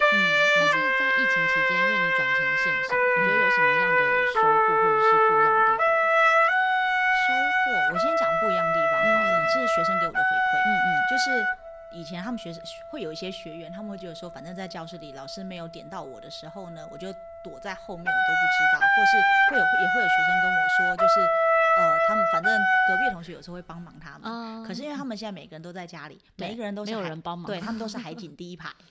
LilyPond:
\new Staff \with { instrumentName = "trumpet" } { \time 4/4 \tempo 4 = 83 d''4 c''2. | b'2 a'2 | e''4 fis''2 e''4~ | e''2 fis''2 |
e''1~ | e''1~ | e''4 fis''4 g''4 fis''4~ | fis''4 e''2 fis''4 | }